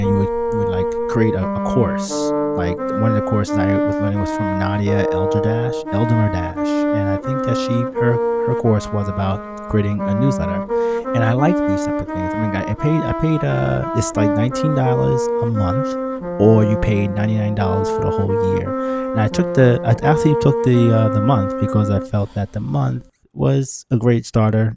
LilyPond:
\new Staff \with { instrumentName = "bassoon" } { \time 4/4 \tempo 4 = 87 ais2 g4 d4 | c'4 d'4 dis'4 dis4~ | dis8 dis'4 d'4 c'4 ais8~ | ais8 gis2 g4 ais8 |
c'8 d'4 dis'4 e'4 f'8 | e'8 d'8 c'8 ais4 c'4 f8~ | f4. a4 ais8 c'4 | f4 ais4 c'2 | }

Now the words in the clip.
And you would you would like create a, a course. Like one of the courses I was learning was from Nadia Elderdash, Elderdash, and I think that she her her course was about creating a newsletter, and I like these type of things. I mean, I, I paid I paid uh it's like nineteen dollars a month or you paid $99 for the whole year. And I took the I actually took the uh, the month because I felt that the month was a great starter.